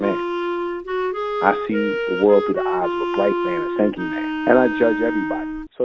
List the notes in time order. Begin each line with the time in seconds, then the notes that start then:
0.00 F4
0.84 F#4
1.12 G#4
1.71 A#4
2.26 G#4
2.54 F#4
2.80 F4
3.95 D#4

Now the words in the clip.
man. I see the world through the eyes of a bright man, a thinking man, and I judge everybody. So